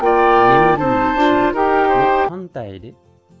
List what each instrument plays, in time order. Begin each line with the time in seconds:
0.00 bassoon A#3, clarinet F4, oboe D5, flute G5
0.75 bassoon C4, clarinet D#4, oboe C5, flute A5
1.15 bassoon D4, clarinet F4
1.53 bassoon D#4, clarinet G4, oboe A#4, flute G5
1.88 oboe C5